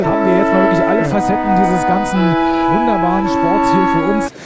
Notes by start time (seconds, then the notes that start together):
0.00 C#4 E4 A4 E5
1.07 B3 D#4 B4 F#5
2.13 E4 G#5
3.21 C#4 C#5 A5
4.02 G#5